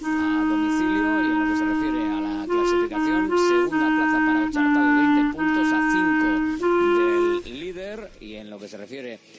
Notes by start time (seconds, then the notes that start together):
0.00 D#4
2.46 F4
2.90 D#4
3.27 F4
3.68 D#4
4.51 D4
5.34 D#4
6.58 F4